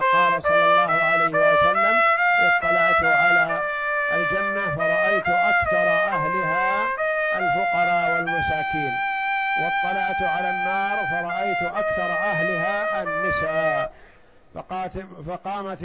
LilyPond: \new Staff \with { instrumentName = "trumpet" } { \time 4/4 \tempo 4 = 138 c''4 d''4 e''4 d''4 | e''4 f''4 e''4 f''4 | d''2. dis''4 | f''4 dis''4 c''2 |
dis''4 f''2 g''4~ | g''1~ | g''2 f''4 dis''4~ | dis''2 d''4 dis''4 | }